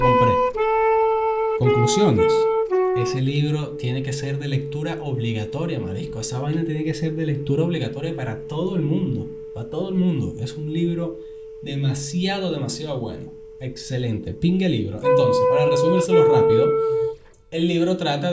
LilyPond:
\new Staff \with { instrumentName = "saxophone" } { \time 4/4 \tempo 4 = 112 b'4 a'2 gis'4 | a'4 fis'4 a'2~ | a'1~ | a'1~ |
a'1~ | a'1~ | a'1 | b'2 a'2 | }